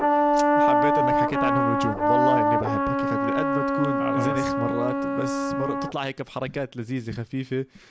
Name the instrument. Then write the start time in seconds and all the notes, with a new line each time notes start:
trombone
0.00 D4
1.31 C#4
1.98 D4
2.65 C#4